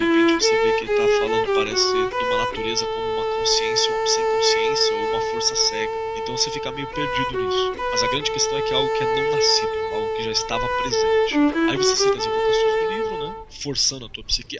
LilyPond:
\new Staff \with { instrumentName = "violin" } { \time 4/4 \tempo 4 = 143 e'4 a'4 gis'4 a'8 g'8 | fis'4 b'4 a'2~ | a'1~ | a'1~ |
a'8 b'4 fis'4 b'4 a'8~ | a'1~ | a'4 b'4 a'4 d'8 e'8 | fis'8 g'8 a'2. | }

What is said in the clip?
repente você vê que ele tá falando parece de uma natureza como uma consciência sem consciência ou uma força cega. Então você fica meio perdido nisso. Mas a grande questão é que é algo que é não nascido, é algo que já estava presente. Aí você cita as invocações do livro, né? Forçando a tua psique.